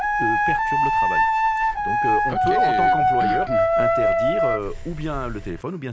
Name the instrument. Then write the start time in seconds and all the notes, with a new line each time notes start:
flute
0.00 G#5
0.57 A5
1.74 G#5
2.32 F#5
3.46 E5